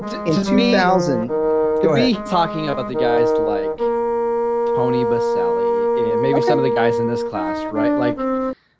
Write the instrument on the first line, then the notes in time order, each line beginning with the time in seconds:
bassoon
0.00 G#3
0.44 G3
0.84 F3
1.27 D#3
2.12 G#3
2.92 D#3
3.77 A#3
7.32 D#4
7.73 D4
8.16 C4